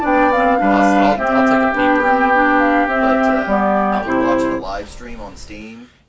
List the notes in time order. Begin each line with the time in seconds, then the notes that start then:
0.00 B3 D4 D5 G5
0.32 C4 F5
0.58 G3 D4 B4
1.16 C4 G4 E5
1.73 B3 D4 G5
2.05 C4
2.34 D4
2.59 F5
2.86 C4 E5
3.46 G3 B3 D5
4.04 C3 E4 C5